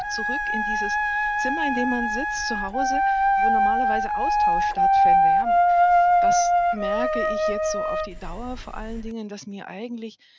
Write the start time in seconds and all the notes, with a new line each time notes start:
0.00 G#5
2.72 G5
4.05 G#5
4.75 G5
5.42 F5
6.75 D#5